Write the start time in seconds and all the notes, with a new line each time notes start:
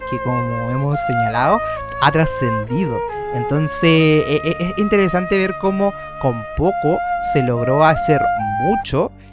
0.00 C5
0.91 F5
1.32 D#5
1.76 C#5
2.21 C5
2.68 A#4
3.08 G#4
3.54 C#5
3.97 D#5
6.62 F5
7.53 D#5
7.94 F5
8.38 G5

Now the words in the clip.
que, como hemos señalado, ha trascendido. Entonces e, e, es interesante ver cómo con poco se logró hacer mucho